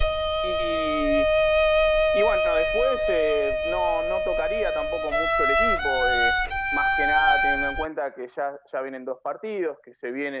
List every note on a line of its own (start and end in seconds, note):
0.00 5.11 D#5
5.11 5.79 E5
5.79 6.47 F#5
6.50 7.85 G5